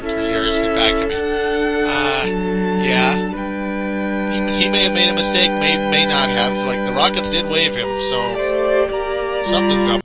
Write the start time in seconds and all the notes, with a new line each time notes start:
0.00 C#4 E4 A4 E5
1.09 D4 F#5
2.22 F#3 A5
3.32 G3 B4 G5
7.80 G4 A#5
8.34 A3 C5 D5
8.88 A#3 D5 A#5
9.44 G3 F4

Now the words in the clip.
in three years. Get back to me. Uh, yeah. He, he may have made a mistake, may may not have. Like the Rockets did waive him, so something's up